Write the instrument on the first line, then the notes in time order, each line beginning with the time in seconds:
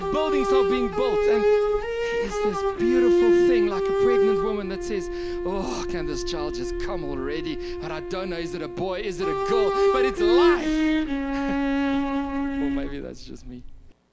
viola
0.00 G4
0.92 G#4
1.82 A#4
2.30 G#4
2.52 G4
2.78 F4
3.70 G4
4.60 F4
9.21 G4
10.17 F4
10.59 D#4
11.06 C#4